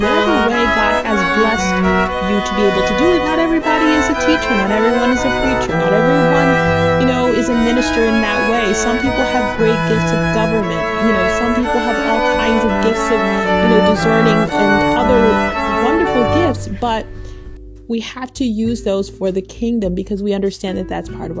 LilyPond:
<<
  \new Staff \with { instrumentName = "violin" } { \time 4/4 \tempo 4 = 116 dis''4 e''4 fis''4. e''8 | dis''2. e''8 fis''8 | g''4 fis''2 e''4~ | e''2~ e''8 fis''8 gis''4~ |
gis''8 fis''2 gis''4.~ | gis''8 e''2 fis''4.~ | fis''8 e''4. d''4 e''4 | fis''4 e''2 d''4 | }
  \new Staff \with { instrumentName = "oboe" } { \time 4/4 b'8 ais'8 gis'4 cis''4 b'8 ais'8 | b'2. a'4 | b'8 c''8 a'8 c''8 b'8 a'8 g'4~ | g'2 b'4. cis''8~ |
cis''4. b'2~ b'8~ | b'8 cis''2 a'4 b'8~ | b'4 a'2 g'4 | fis'4 b'4 a'2 | }
  \new Staff \with { instrumentName = "trombone" } { \time 4/4 gis'8 fis'8 e'8 dis'8 cis'4 fis'4~ | fis'2. e'4~ | e'2 dis'4 b4~ | b2 e'2~ |
e'4. dis'4 e'4.~ | e'2~ e'8 d'4.~ | d'4 cis'4 d'4 cis'4 | d'2 cis'4 fis'4 | }
  \new Staff \with { instrumentName = "cello" } { \time 4/4 gis4 cis'8 b8 ais8 gis8 fis4 | b2. c'4 | b8 a8 b4 b,4 e4~ | e2 e'8 dis'4 cis'8 |
b8 a4 b4 e4.~ | e8 a2 d'8 cis'8 b8 | a8 g8 a8 g8 fis4 e4 | d4 g4 a4 d4 | }
>>